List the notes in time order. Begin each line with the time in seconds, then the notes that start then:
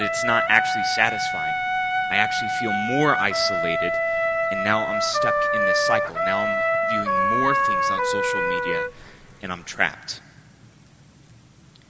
0.00 E5
0.46 F#5
3.29 E5
5.13 D5
6.14 E5
7.05 C#5
7.97 B4